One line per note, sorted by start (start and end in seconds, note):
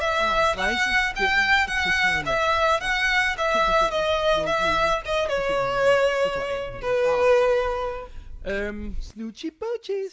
0.00 0.56 E5
0.57 1.13 F#5
1.15 1.67 G5
1.67 2.22 F#5
2.25 2.80 E5
2.80 3.36 F#5
3.37 3.90 E5
3.90 4.45 D#5
4.45 5.01 E5
5.05 5.28 D#5
5.28 6.81 C#5
6.81 8.06 B4